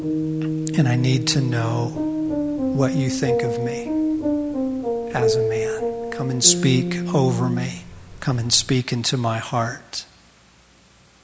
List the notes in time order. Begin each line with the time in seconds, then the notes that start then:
0.00 D#3
1.95 D#4
2.29 D4
2.57 C4
3.24 A#3
3.85 D#4
4.21 D4
4.53 C4
4.83 A#3
5.17 A3
5.79 A#3
6.42 F3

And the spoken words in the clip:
and I need to know what you think of me as a man. Come and speak over me. Come and speak into my heart.